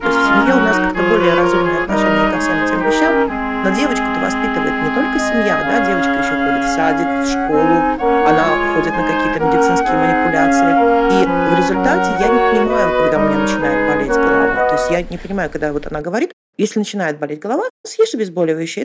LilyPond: <<
  \new Staff \with { instrumentName = "flute" } { \time 4/4 \tempo 4 = 128 ais'2 cis''2 | dis''4 cis''8 c''8 ais'4 gis'4~ | gis'2. dis''4 | f''2.~ f''8 fis''8 |
gis''4 fis''4 gis''2 | fis''2 f''4. fis''8 | gis''4 fis''2 dis''4~ | dis''8 cis''8 b'4 cis''4 dis''4 | }
  \new Staff \with { instrumentName = "oboe" } { \time 4/4 f'4 fis'4 gis'8 b'8 ais'8 gis'8 | ais'4 gis'4 g'4 gis'4~ | gis'1~ | gis'1~ |
gis'4 cis''2 c''4 | ais'4 gis'2 ais'4 | b'4 ais'4 cis''4 b'4 | ais'4 gis'4 fis'2 | }
  \new Staff \with { instrumentName = "clarinet" } { \time 4/4 cis'4. dis'8 f'2 | dis'2~ dis'8 cis'8 c'4~ | c'1 | cis'1 |
dis'4 cis'8 dis'8 f'4 dis'4 | cis'4 dis'4 cis'2~ | cis'2 fis'2 | dis'2 cis'4 b4 | }
  \new Staff \with { instrumentName = "bassoon" } { \time 4/4 ais8 gis8 fis4 f2 | g4 gis4 dis4 gis4~ | gis1 | cis2. cis'4 |
c'4 ais4 gis2 | ais4 c'4 cis'4 ais4 | f4 fis4 ais4 b4 | g4 gis4 ais4 b4 | }
>>